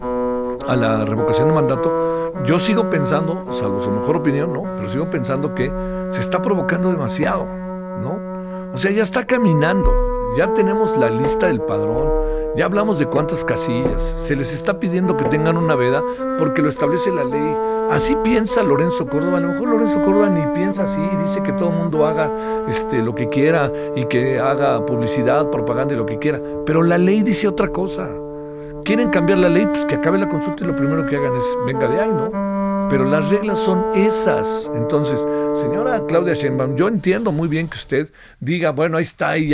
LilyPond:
\new Staff \with { instrumentName = "bassoon" } { \time 4/4 \tempo 4 = 52 b,8 cis8 dis8 e8 fis4 b,4 | fis1 | b4 a4 dis4 e4~ | e4 a8 b8 c'8 b8 a4 |
b8 cis'8 d'4 g4 a4 | d1~ | d4 d'4. cis'8 b8 a8 | g4 a4 d2 | }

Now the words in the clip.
a la revocación de mandato, yo sigo pensando, salvo su mejor opinión, ¿no? Pero sigo pensando que se está provocando demasiado, ¿no? O sea, ya está caminando, ya tenemos la lista del padrón, ya hablamos de cuántas casillas, se les está pidiendo que tengan una veda porque lo establece la ley. Así piensa Lorenzo Córdoba, a lo mejor Lorenzo Córdoba ni piensa así, dice que todo el mundo haga este, lo que quiera y que haga publicidad, propaganda y lo que quiera, pero la ley dice otra cosa quieren cambiar la ley, pues que acabe la consulta y lo primero que hagan es venga de ahí, ¿no? Pero las reglas son esas. Entonces, señora Claudia Sheinbaum, yo entiendo muy bien que usted diga, bueno, ahí está, y